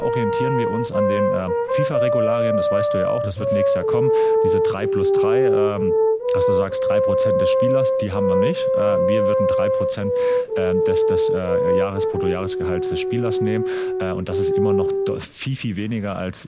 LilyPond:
\new Staff \with { instrumentName = "horn" } { \time 4/4 \tempo 4 = 126 ais'2 c''4 ais'8 c''8 | d''2. cis''4 | a'2 g'2 | a'4 b'4 c''2~ |
c''4 b'4 c''2~ | c''4 b'4 a'2 | b'4 a'8 g'8 fis'2~ | fis'2 g'2 | }